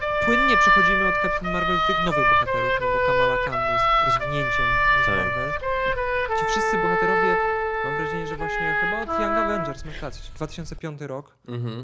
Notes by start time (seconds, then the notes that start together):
0.00 D5
1.43 D#5
2.10 D5
2.45 C5
2.80 B4
3.51 E5
4.20 D5
5.61 C5
5.96 B4
6.29 A4
8.38 G#4
9.06 E4